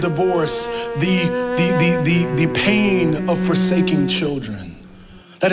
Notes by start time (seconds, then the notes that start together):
0.00 A#3
1.04 B3
2.09 B2
3.17 F#3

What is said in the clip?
divorce, the, the, the, the, the pain of forsaking children. That